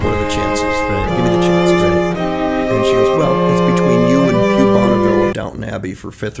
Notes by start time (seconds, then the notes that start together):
0.00 G#3 D#4 G#4 C5
1.07 F3 F4 D5
2.14 C4 D#4 G4 D#5
2.66 G4 C5
3.20 F3 G#4 D5
4.25 G3 G4 B4
4.83 F4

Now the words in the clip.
what are the chances? Right. Give me the chances. Right. And she goes, well, it's between you and Hugh Bonneville of Downton Abbey for fifth